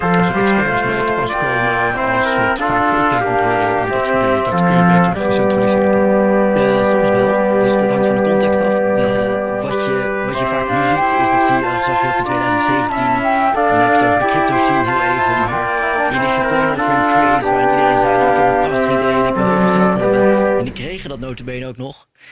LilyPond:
<<
  \new Staff \with { instrumentName = "flute" } { \time 4/4 \tempo 4 = 93 f''2 g''2 | f''2 e''4 f''4 | d''1~ | d''1 |
e''8 f''8 g''4 a''4 ais''4 | a''8 g''8 f''4 g''4 a''4 | g''2 f''4 g''4 | f''4 e''4 d''2 | }
  \new Staff \with { instrumentName = "trumpet" } { \time 4/4 c''2 d''4 c''8 ais'8 | a'4 g'2 a'4 | g'1~ | g'2. b'4 |
c''2. d''4 | e''4 d''4. c''4. | d''4 c''8 ais'8 a'4 g'4~ | g'2 a'4 g'4 | }
  \new Staff \with { instrumentName = "trombone" } { \time 4/4 a'8 g'8 f'2 e'4 | f'4 d'4 c'2 | b1~ | b2. g'4~ |
g'2 f'2 | e'4 a'4 g'4 f'8 e'8 | f'8 e'16 d'16 e'4 f'4 d'4~ | d'4 c'2 b4 | }
  \new Staff \with { instrumentName = "cello" } { \time 4/4 f8 g8 a4 ais4 c'4 | d'4 ais4 c'4 f4 | g1~ | g1 |
c'8 d'8 e'4 f'4 d'4 | cis'4 d'4 e'4 f'4 | ais4 c'4 d'4 b4~ | b4 c'4 fis4 g4 | }
>>